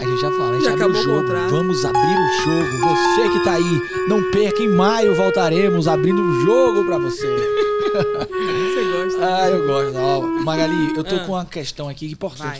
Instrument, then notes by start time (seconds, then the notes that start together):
clarinet
0.00 F#4
2.76 F4
3.89 F#4
4.44 G#4
4.97 A#4
5.51 G#4
5.81 F#4
6.06 F4
7.16 G#4
8.29 F#4
9.37 G#4
9.93 F#4
10.18 E4
10.47 D#4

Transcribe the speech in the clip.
A gente já fala, a gente Já abre o acabou o jogo. contrato. Vamos abrir o jogo. Você que tá aí, não perca. Em maio voltaremos abrindo o jogo pra você. Você gosta? ah, eu gosto. Ó, Magali, eu tô Ah. com uma questão aqui que importante, Vai.